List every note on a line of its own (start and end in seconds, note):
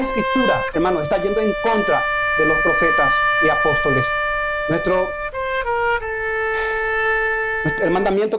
0.00 0.71 C5
0.73 5.32 D5
5.32 5.64 C5
5.64 6.00 A#4
6.00 8.12 A4